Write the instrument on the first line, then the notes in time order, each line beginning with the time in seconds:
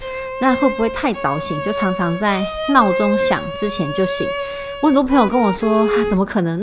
violin
0.00 C5
1.13 C#5
2.24 D#5
2.78 C5
3.34 C#5
5.08 B4
5.30 A#4
5.60 G#4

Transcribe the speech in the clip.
那会不会太早醒？就常常在闹钟响之前就醒。我很多朋友跟我说，啊，怎么可能？